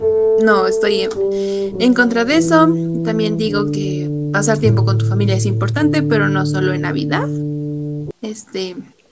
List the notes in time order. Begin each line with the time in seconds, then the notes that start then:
0.00 A3
1.14 G3
1.73 F#3
2.32 E3
3.44 D3
4.63 A2
5.75 D3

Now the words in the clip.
no, estoy en, en contra de eso. También digo que pasar tiempo con tu familia es importante, pero no solo en Navidad. Este,